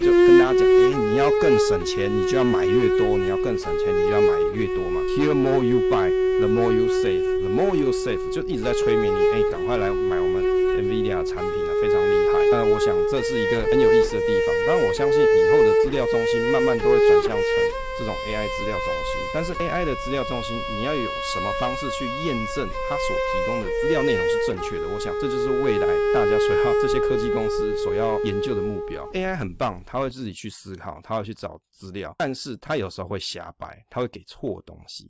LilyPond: \new Staff \with { instrumentName = "viola" } { \time 4/4 \tempo 4 = 66 f'8 fis'8 gis'4 fis'2 | gis'4 fis'2.~ | fis'4. gis'4 fis'4.~ | fis'8 gis'2 ais'8 a'8 ais'8~ |
ais'8 a'4 ais'4 gis'8 ais'8 c''8~ | c''4. cis''2~ cis''8~ | cis''4 c''4 ais'4 gis'4~ | gis'1 | }